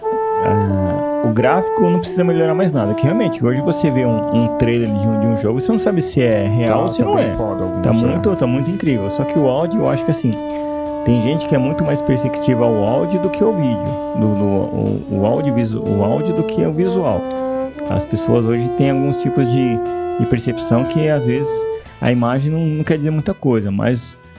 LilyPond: \new Staff \with { instrumentName = "horn" } { \time 4/4 \tempo 4 = 88 a'4 d'4 a'4 fis'4 | e'4 d'2 cis'4 | fis'4 e'2.~ | e'4 d'4 e'4 d'4~ |
d'1~ | d'2 cis'4 a4~ | a8 ais8 c'4 d'8 e'8 f'4~ | f'2 e'4 a'4 | }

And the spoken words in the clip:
Ah, o gráfico não precisa melhorar mais nada, que realmente hoje você vê um, um trailer de um, de um jogo, você não sabe se é real ou se não bem é. alguns, Tá é. muito, tá muito incrível. Só que o áudio, eu acho que assim, tem gente que é muito mais perspectiva ao áudio do que ao vídeo. Do, do- o, o, áudio, o áudio do que o visual. As pessoas hoje têm alguns tipos de, de percepção que às vezes a imagem não, não quer dizer muita coisa, mas